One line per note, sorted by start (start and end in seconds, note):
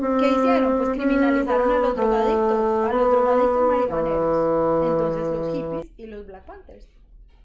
0.00 0.96 C4
0.96 1.45 C#4
1.46 1.94 B3
1.96 2.90 A3
2.90 3.87 B3
3.89 5.82 E3